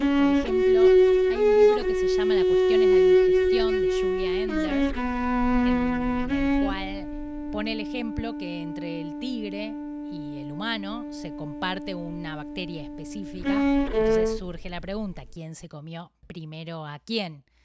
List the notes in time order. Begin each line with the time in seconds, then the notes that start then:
0.00 C#4
0.47 F#4
1.35 G#4
1.81 F#4
4.48 D#4
4.68 C#4
4.95 B3
6.28 C#4
6.71 D4
13.43 C#4
13.92 A3